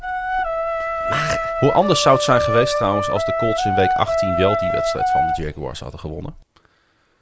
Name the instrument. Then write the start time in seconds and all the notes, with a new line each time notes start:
flute
0.00 F#5
0.44 E5
1.80 D5
3.15 E5
3.57 F#5
4.05 E5
4.95 F#5